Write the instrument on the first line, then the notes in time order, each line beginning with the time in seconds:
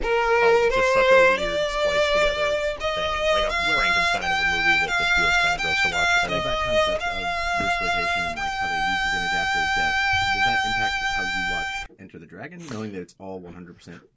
violin
0.02 A#4
0.69 C5
1.37 D5
2.80 D#5
3.49 F5
4.21 G5
4.87 F5
5.58 G5
5.92 F5
6.28 D#5
7.00 F5
8.36 G5